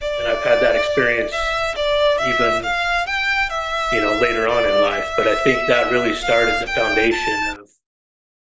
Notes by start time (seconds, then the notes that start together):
0.01 D5
1.31 E5
1.76 D5
2.18 E5
2.63 F5
3.06 G5
3.49 E5
4.48 D5
4.90 E5
6.21 F5
6.66 G5
7.10 A5